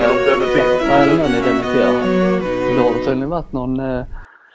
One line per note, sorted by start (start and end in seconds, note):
0.00 0.42 A#3
0.00 0.79 F#4
0.00 0.39 C#5
0.00 0.41 C#5
0.39 0.80 B3
0.39 0.78 D#5
0.46 0.84 B4
0.78 1.20 C#4
0.78 1.20 E4
0.78 1.03 A#4
0.78 1.19 E5
1.03 1.21 G#4
1.21 1.61 A#3
1.21 1.61 C#4
1.21 3.22 F#4
1.21 1.42 F#5
1.42 1.62 E5
1.62 2.22 B3
1.62 2.03 B3
1.62 2.01 D#5
2.01 2.40 F#3
2.01 2.40 C#5
2.22 2.42 A#3
2.40 3.21 B2
2.40 3.25 D#4
2.40 3.20 B4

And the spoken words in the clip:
det de dementerade? Vad är det nu ni dementerar här? Men då har det tydligen varit någon eh,